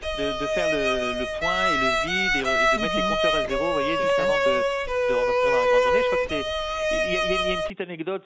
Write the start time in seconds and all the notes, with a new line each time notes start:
0.02 D#5
1.41 E5
2.07 F#5
2.45 E5
2.77 D#5
3.49 C#5
4.87 B4
6.29 D#5